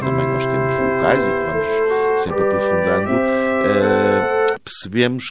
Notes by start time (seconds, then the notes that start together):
0.00 C3 E4 G4 C5
0.78 C4
1.15 B3
1.52 A3 A4
1.89 F#4
2.28 G3 G4 B4 D5
3.05 C4 C5 E5
3.79 B3 A4 F#5
4.19 A3